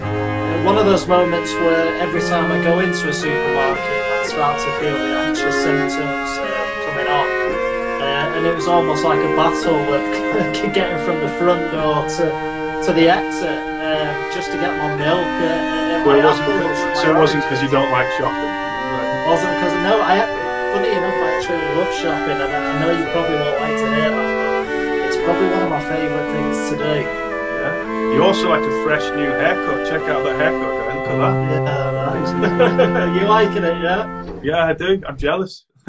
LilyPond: <<
  \new Staff \with { instrumentName = "trumpet" } { \time 4/4 \tempo 4 = 56 gis'4 c''4 d''4 dis''8 f''8 | fis''4 f''4 dis''4 cis''4 | c''4 f''2 g''4~ | g''2 a''2 |
g''8 a''8 ais''4 a''2 | g''4 fis''4 e''4 fis''4~ | fis''4 e''8 d''8 c''4 d''4 | e''2 a'2 | }
  \new Staff \with { instrumentName = "violin" } { \time 4/4 dis'4 gis'2 ais'8 c''8 | cis''8 dis''8 gis'8 cis''4 c''4 ais'16 gis'16 | g'4 c''4 ais'2~ | ais'2 dis''4 d''8 c''8 |
ais'8 c''8 d''2~ d''8 c''8 | b'8 e''4 d''8 cis''8 b'8 a'4 | b'2 a'4 g'4~ | g'2 f'2 | }
  \new Staff \with { instrumentName = "cello" } { \time 4/4 c'4 dis'4 f'4 fis'8 gis'8 | ais'8 dis'8 f'16 fis'16 gis'4 fis'8 f'4 | dis'2 d'4 dis'4~ | dis'4 g'4 dis'4 f'4 |
g'2. fis'4 | g'4 a'4. g'8 fis'8 e'8 | d'4 e'2 d'4 | c'1 | }
  \new Staff \with { instrumentName = "double bass" } { \time 4/4 gis,4 gis4 f4 ais8 gis8 | ais8 c'8 cis'4 gis4 ais4 | c'8 ais8 gis4 ais4 dis4~ | dis4 dis'8 d'8 c'4 d'4 |
dis'4 d'8 c'8 d'4 b4 | e'8 d'8 cis'8 b8 a4 d'8 cis'8 | b8 a8 gis4 a4 b4 | c'4 c4 f2 | }
>>